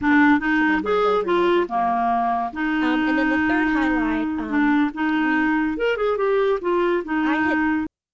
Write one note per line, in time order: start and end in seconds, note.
0.01 0.39 D4
0.39 0.81 D#4
0.83 1.24 G#4
1.24 1.66 F4
1.68 2.52 A#3
2.53 4.48 D#4
4.48 4.90 D4
4.93 5.77 D#4
5.77 5.97 A#4
5.97 6.17 G#4
6.17 6.59 G4
6.61 7.03 F4
7.04 7.87 D#4